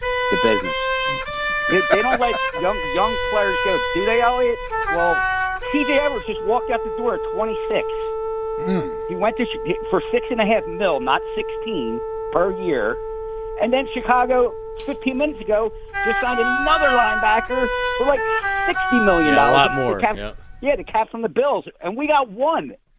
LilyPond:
\new Staff \with { instrumentName = "oboe" } { \time 4/4 \tempo 4 = 96 b'4 c''4 d''4. c''8 | b'2.~ b'8 a'16 g'16 | fis'4 b'4 a'2~ | a'1~ |
a'1~ | a'1~ | a'4. g'8 fis'2 | b'4 a'8 g'8 fis'2 | }